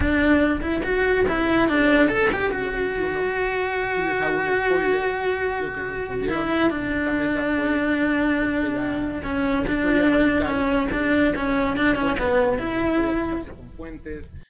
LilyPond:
\new Staff \with { instrumentName = "cello" } { \time 4/4 \tempo 4 = 143 d'4. e'8 fis'4 e'4 | d'4 a'8 g'8 fis'2~ | fis'1~ | fis'2. e'4 |
d'1~ | d'2 cis'4 d'4~ | d'4 cis'4 d'4 cis'4 | d'8 cis'8 b4 e'2 | }